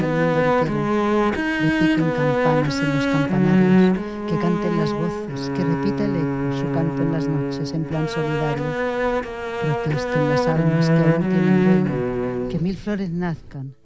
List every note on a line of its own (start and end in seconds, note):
0.00 0.66 B3
0.67 1.33 G#3
1.35 1.98 D#4
1.98 2.64 B3
2.66 3.28 C#4
3.28 3.94 F#3
3.96 5.28 G#3
5.28 7.92 C#3
7.92 8.57 A#3
8.57 9.23 B3
9.23 9.89 A#3
9.93 10.55 B3
10.55 11.20 E3
11.20 11.86 F#3
11.88 12.54 B2